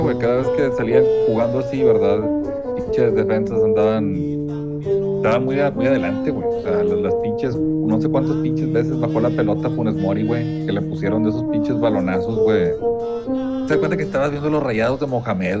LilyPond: \new Staff \with { instrumentName = "tuba" } { \time 4/4 \tempo 4 = 136 b,4 b4 a4 cis'4 | a4 d'8 cis'8 b8 a8 g4 | a4 d2 g4~ | g4 c'4. ais8 gis4 |
ais4 dis2.~ | dis1~ | dis4 dis'4 d'4 c'8 ais8 | a4 ais4 c'4 g4 | }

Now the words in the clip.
güey. Cada vez que salían jugando así, ¿verdad? Pinches defensas andaban. Estaban muy, muy adelante, güey. O sea, las, las pinches. No sé cuántas pinches veces bajó la pelota Funes Mori, güey. Que le pusieron de esos pinches balonazos, güey. Se da cuenta que estabas viendo los rayados de Mohamed,